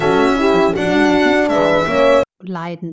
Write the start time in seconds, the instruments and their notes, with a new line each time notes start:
0.00 double bass C#4, horn F#4 A4, violin E5
0.35 horn E4 G4
0.73 horn D4 F#4, double bass D4, violin F#5
1.48 double bass G#3, horn B4, violin E5
1.87 double bass A#3, horn C#4 C#5